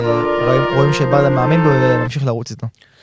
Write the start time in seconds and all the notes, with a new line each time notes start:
0.00 D3 F4 A#4 D5
0.37 D#3
0.71 F3 C5
1.05 D#4
1.24 D4
1.38 D#4 A4